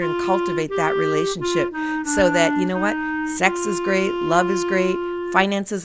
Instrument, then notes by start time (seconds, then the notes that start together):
clarinet
0.00 F4
0.68 G4
1.38 F4
1.70 D#4
2.04 D4
2.71 D#4
3.41 F4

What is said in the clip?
and cultivate that relationship so that, you know what, sex is great, love is great, finances